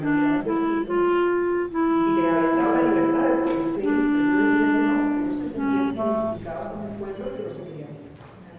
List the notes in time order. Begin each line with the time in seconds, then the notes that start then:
0.00 D4
0.44 E4
0.85 F4
1.70 E4
3.81 D4
5.54 C#4
5.94 A3